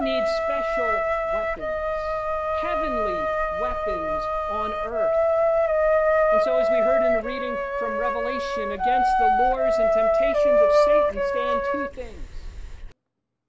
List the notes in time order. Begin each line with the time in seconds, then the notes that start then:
0.00 E5
1.58 D#5
4.91 E5
5.67 D#5
6.43 E5
7.23 C#5
8.77 F#5
9.56 E5
10.33 D5
11.14 C#5